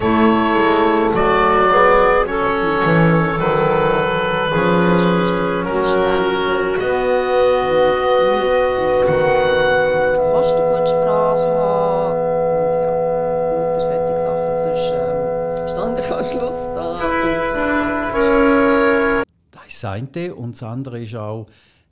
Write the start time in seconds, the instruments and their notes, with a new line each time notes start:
0.00 trombone A3, double bass A3, clarinet E4, oboe C#5
0.55 double bass G#3
1.13 double bass F#3, clarinet F#4, oboe D5
1.71 trombone B3, clarinet G#4
2.25 trombone C#4, clarinet A4, oboe C#5
2.85 double bass E3
3.38 double bass D#3, trombone F#3, oboe B4
4.51 double bass F3, trombone C#4, clarinet G#4
5.64 double bass F#3, clarinet F#4, oboe A#4
6.79 double bass B3, trombone B3, oboe D#5
9.06 double bass D#3, oboe F#5
10.17 double bass E3, clarinet G#4, oboe E5
16.98 trombone E4, double bass E4, oboe B4
17.54 double bass D4
18.11 double bass C#4, clarinet A#4, oboe C#5